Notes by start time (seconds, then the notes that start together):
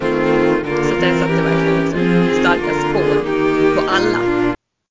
0.00 D#3 A3 C4 F4
0.63 D3 F4 A#4
0.70 A#3
0.98 E3 C4
1.27 C#4 G4
1.92 F3 C4 F4 G#4
2.30 D#3
2.58 D3 A#3 A#4
2.95 G#4
3.23 D#3 D#4 G4
3.91 A#2 F4
4.24 D4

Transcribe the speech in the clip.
Så det satte verkligen liksom starka spår på alla.